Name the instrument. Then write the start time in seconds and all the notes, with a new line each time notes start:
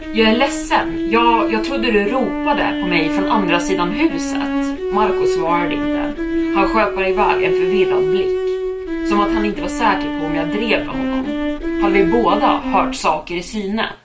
viola
0.00 D#4
0.68 E4
2.04 D4
4.08 C#4
4.78 F#4
5.47 D4
6.16 E4
6.83 F#4
8.86 E4
9.55 D4
10.90 C4
11.25 D4
11.62 E4
12.27 D4
12.61 C4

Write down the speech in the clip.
Jag är ledsen, jag, jag trodde du ropade på mig från andra sidan huset. Marco svarade inte. Han sköpade iväg en förvirrad blick. Som att han inte var säker på om jag drev med honom. Hade vi båda hört saker i syne?